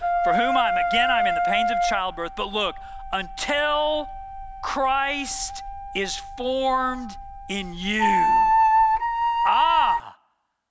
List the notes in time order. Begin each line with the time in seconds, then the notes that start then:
0.00 F5
1.98 G5
7.98 A5
8.99 A#5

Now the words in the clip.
For whom I'm, again, I'm in the pains of childbirth. But look, until Christ is formed in you. Ah,